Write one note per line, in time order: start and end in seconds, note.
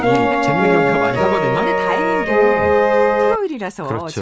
0.00 0.56 A#3
0.00 1.14 C#4
0.00 2.26 C#5
0.00 1.13 F5
0.58 1.14 G#3
1.14 2.26 F#3
1.14 2.25 A#4
1.14 3.36 D#5
2.25 3.36 G#3
2.25 3.36 G#4
2.25 3.36 C5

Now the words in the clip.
이 재밌는 경기가 많이 하거든요. 아, 근데 다행인 게 네. 토요일이라서 그렇죠.